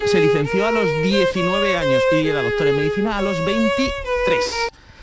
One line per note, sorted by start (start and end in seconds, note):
0.00 0.44 G#4
0.44 1.11 A#4
1.11 1.33 C5
1.34 1.79 C#5
1.79 2.23 C5
2.23 3.12 G#4
3.16 4.04 C#5
4.04 4.48 B4
4.51 4.69 A#4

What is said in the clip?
Se licenció a los 19 años y era doctor en medicina a los 23.